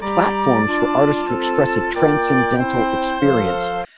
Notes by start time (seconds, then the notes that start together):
0.00 G3 G4 D5 A#5
0.64 D4 F4 A5
1.26 C4 A4
1.94 A#3 D5 G5
2.57 C4 E4 C5
3.20 F3 A4 F5